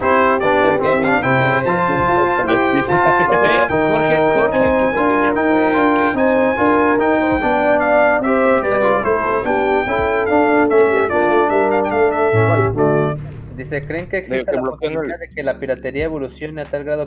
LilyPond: <<
  \new Staff \with { instrumentName = "trumpet" } { \time 4/4 \tempo 4 = 146 c''4 d''4 e''8 f''8 g''4 | a''2 g''4 a''4 | gis''4 g''2 gis''4~ | gis''4 g''2 gis''4~ |
gis''4 g''2 f''4 | e''4 d''4 c''4 g''4~ | g''4 f''4 e''4 d''4 | e''8 f''16 g''16 f''8 e''4. d''4 | }
  \new Staff \with { instrumentName = "horn" } { \time 4/4 g'2. c''4~ | c''1 | d''4 ais'2 c''4 | ais'2. c''4 |
ais'4. c''8 d''2 | c''4 b'4 a'4 g'4 | a'2~ a'8 g'8 f'4 | ais'4 a'4. g'8 fis'4 | }
  \new Staff \with { instrumentName = "trombone" } { \time 4/4 e'4 d'4 c'8 d'8 e'4 | f'2 g'4 f'4~ | f'4 dis'2. | f'4 dis'4 f'4 dis'4 |
f'4 dis'4 d'2 | g'4. f'8 e'4 d'4 | e'4 d'4 cis'4 d'4~ | d'2 cis'4 a4 | }
  \new Staff \with { instrumentName = "tuba" } { \time 4/4 c'4 b4 c'4 c4 | f4 f'4 e'4 f'4 | ais4 dis4 dis'8 cis'8 c'4 | d'4 dis'4 d'4 c'4 |
d'4 dis'4 b2 | c'4 g4 a4 b4 | cis'4 d'4 a4 ais8 a8 | g4 a4 a,4 d4 | }
>>